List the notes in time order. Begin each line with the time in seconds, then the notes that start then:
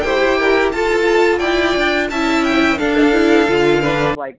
0.00 E4 G4 C5 G5
0.38 A#4
0.72 F4 A4 A5
1.38 E4 D5 G5
1.76 D4
2.10 C#4 E4 E5 A5
2.44 G5
2.78 D4 A4 F5
3.12 E4
3.48 D3 F4
3.81 D4 B4